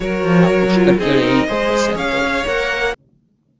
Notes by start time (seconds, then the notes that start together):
0.00 F#3 F#4 A#4 C#5
0.24 F3
0.48 F#3
0.74 F4
0.98 C4 D#4 G#4 D#5
1.21 A#4
1.47 G#3 G#4 C5
1.95 C#4 C#5 F5
2.45 A#3 A#4 F#5